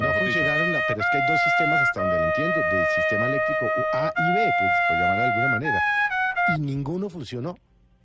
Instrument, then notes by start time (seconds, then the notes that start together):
trumpet
0.00 D#5
0.98 F5
1.97 D#5
4.15 F5
5.62 G#5
6.10 F#5
6.35 F5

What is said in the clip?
No funcionaron, la, pero es que hay dos sistemas, hasta donde lo entiendo, del sistema eléctrico A y B, pues por llamarlo de alguna manera, y ninguno funcionó.